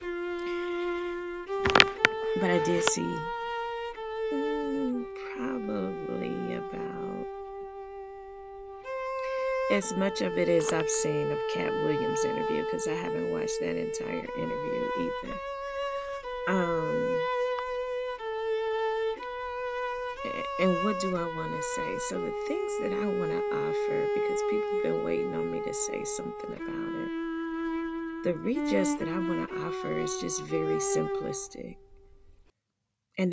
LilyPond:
\new Staff \with { instrumentName = "violin" } { \time 4/4 \tempo 4 = 61 f'4. g'8 a'4 ais'4 | a'4 g'2.~ | g'4 c''4 a'2~ | a'2~ a'8 b'4 cis''8~ |
cis''8 b'2 a'4 b'8~ | b'8 cis''4 b'4 gis'4.~ | gis'2. e'4~ | e'4 d'8 e'8 fis'4 g'4 | }